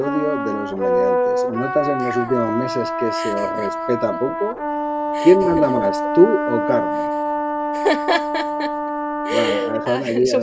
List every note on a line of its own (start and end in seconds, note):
0.00 0.76 C#4
0.77 1.53 B3
1.53 2.28 F#4
2.28 4.56 E4
4.57 9.88 D4